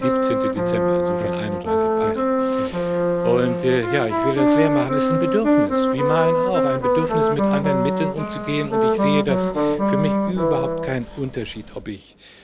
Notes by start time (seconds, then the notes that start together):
0.00 C4
0.55 F3
1.64 A3
2.14 C4
2.72 F3
3.81 F4
4.09 E4
4.35 D4
4.87 C4
5.43 D4
5.69 C4
5.97 B3
6.53 C4
6.80 B3
7.08 A3
7.37 G3
7.62 F#3
8.16 G#3
8.69 A3
8.96 G3
9.27 F#3
9.53 D3
9.77 G3
10.35 E3